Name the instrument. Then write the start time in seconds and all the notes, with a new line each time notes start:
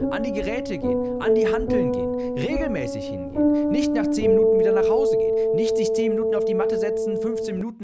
tuba
0.00 C#4
0.82 B3
1.23 A3
1.67 B3
2.49 C#4
3.35 D4
4.21 A3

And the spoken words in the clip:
an die Geräte gehen, an die Hanteln gehen, regelmäßig hingehen, nicht nach 10 Minuten wieder nach Hause gehen, nicht sich 10 Minuten auf die Matte setzen, 15 Minuten